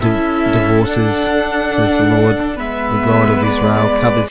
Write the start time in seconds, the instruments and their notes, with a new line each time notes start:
0.00 cello C#4, viola E4, violin A4 E5
0.84 viola D4, cello D4, violin F#5
2.55 cello G#3, viola B3, violin B4 E5
3.42 violin D5